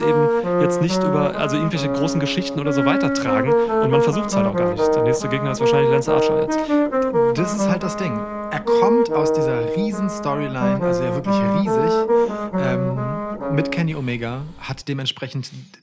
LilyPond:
\new Staff \with { instrumentName = "bassoon" } { \time 4/4 \tempo 4 = 139 ais4 f4 fis4 gis4 | cis2 cis'4. c'8 | ais8 a8 ais8 gis8 g8 f8 dis4 | gis4 ais4 dis4 dis'8 d'8 |
c'8 ais8 gis8 g8 gis2 | ais4 dis2 gis4~ | gis8 g8 f4 g4 a4 | ais8 gis8 fis4 gis4 cis4 | }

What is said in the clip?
eben jetzt nicht über, also irgendwelche großen Geschichten oder so weitertragen und man versucht es halt auch gar nicht. Der nächste Gegner ist wahrscheinlich Lance Archer jetzt. das ist halt das Ding. Er kommt aus dieser riesen Storyline, also ja wirklich riesig, ähm, mit Kenny Omega, hat dementsprechend